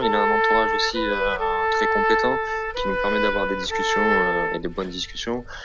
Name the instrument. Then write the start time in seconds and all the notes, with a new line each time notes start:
oboe
0.00 A4
0.94 B4
1.39 A4
2.74 B4
3.69 A4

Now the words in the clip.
Il a un entourage aussi euh, très compétent qui nous permet d'avoir des discussions euh, et de bonnes discussions.